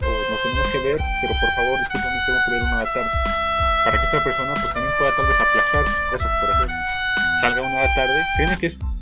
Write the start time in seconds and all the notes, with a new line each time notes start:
0.01 C5
0.97 G5
1.89 F#5
2.84 E5
4.74 D5
6.19 E5
6.68 F#5
7.62 G5